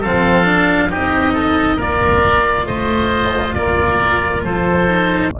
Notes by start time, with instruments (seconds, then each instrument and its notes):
0.00 double bass F3, cello C4, oboe A4 F5
0.44 cello D4
0.89 double bass C4, cello D#4, oboe G4 D#5
1.33 oboe A4
1.76 double bass A#3, cello F4, oboe A#4 D5
2.66 double bass A3, oboe C5 D#5
3.54 double bass A#3, oboe A#4 D5
4.43 double bass F3, oboe A4 C5
4.87 cello D#4